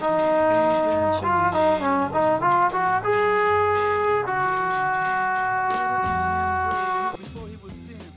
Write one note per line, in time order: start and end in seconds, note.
0.00 1.21 D#4
1.22 1.52 F4
1.53 1.80 D#4
1.80 2.10 C#4
2.13 2.40 D#4
2.40 2.71 F4
2.72 3.02 F#4
3.03 4.25 G#4
4.26 7.13 F#4